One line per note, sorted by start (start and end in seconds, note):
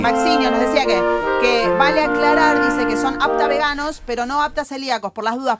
0.00 0.83 A3
0.00 0.81 C4
0.00 0.81 C5
0.00 0.40 F5
0.40 0.81 D#5
0.81 1.19 A#3
0.81 1.21 F4
0.81 1.62 A#4
0.81 1.22 D5
1.19 1.59 D#3
1.19 1.60 G4
1.19 2.03 C5
1.60 1.98 F3
1.60 1.80 F4
1.60 2.02 A4
1.82 2.02 D#4
1.98 3.19 A#2
1.98 3.23 D4
1.98 3.24 F4
1.98 3.22 A#4
3.22 3.62 D#3
3.22 3.64 A#3
3.22 3.64 D#4
3.22 3.62 G4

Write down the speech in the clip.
Maxiño nos decía que, que vale aclarar, dice que son apta veganos, pero no apta celíacos, por las dudas,